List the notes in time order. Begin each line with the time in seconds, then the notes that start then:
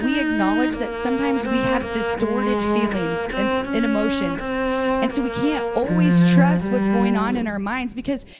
0.00 D#4
0.73 A#3
1.45 C4
1.81 A#3
2.18 G#3
2.92 A#3
3.32 C4
3.65 C#4
4.39 C4
5.10 A#3
5.88 F3
6.60 G3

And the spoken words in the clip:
we acknowledge that sometimes we have distorted feelings and, and, emotions. And so we can't always trust what's going on in our minds because